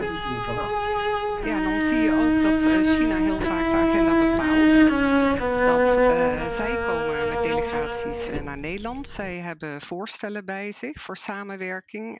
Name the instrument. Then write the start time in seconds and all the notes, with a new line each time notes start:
cello
0.00 G#4
1.43 D#4
3.44 E4
4.39 D#4
4.89 C#4
5.39 B3
6.37 A#3